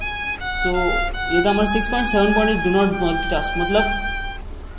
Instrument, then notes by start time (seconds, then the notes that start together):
violin
0.00 G#5
0.40 F#5
0.74 F5
1.13 F#5
1.47 G#5
2.91 G5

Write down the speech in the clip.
so ये था हमारा six point seven point is do not multitask मतलब